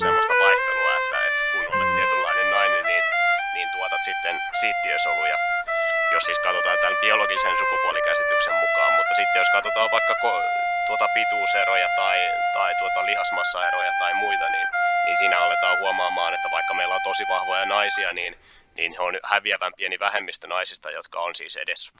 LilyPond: \new Staff \with { instrumentName = "trumpet" } { \time 4/4 \tempo 4 = 106 a'8 b'8 c''4 d''4 c''4 | d''4 e''8 f''8 g''2 | f''2 e''4 d''4~ | d''4 c''4 d''4 e''4 |
f''4 e''4 f''2~ | f''1 | g''2 f''2 | g''1 | }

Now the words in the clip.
semmoista vaihtelua, että, että kun olet mm. tietynlainen nainen, niin, niin tuotat sitten siittiösoluja, jos siis katsotaan tämän biologisen sukupuolikäsityksen mukaan, mutta sitten jos katsotaan vaikka ko- tuota pituuseroja tai, tai tuota lihasmassaeroja tai muita, niin, niin siinä aletaan huomaamaan, että vaikka meillä on tosi vahvoja naisia, niin, niin on häviävän pieni vähemmistö naisista, jotka on siis edes mm.